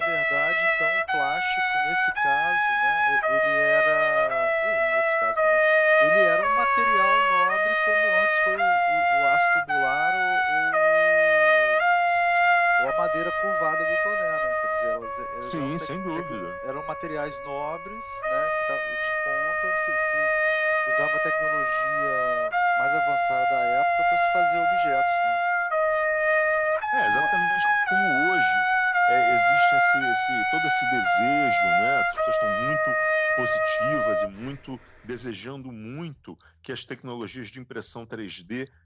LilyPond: \new Staff \with { instrumentName = "trumpet" } { \time 4/4 \tempo 4 = 56 e''4 fis''4 gis''4 dis''4 | e''4 dis''4 cis''4 dis''4 | f''4 fis''4 dis''4 f''4 | dis''2 cis''2~ |
cis''4 dis''2.~ | dis''4 f''2. | dis''4 gis''4 fis''4 f''4 | fis''4 f''4 dis''2 | }